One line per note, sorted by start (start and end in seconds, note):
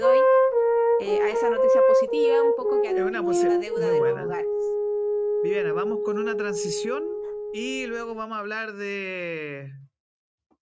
0.01 0.52 C5
0.52 1.04 A#4
1.06 1.31 G#4
1.31 1.55 A#4
1.55 2.07 C5
2.08 2.60 A#4
2.61 2.87 G#4
2.87 3.13 F#4
3.13 3.65 F4
3.67 4.19 A#4
4.19 8.22 G#4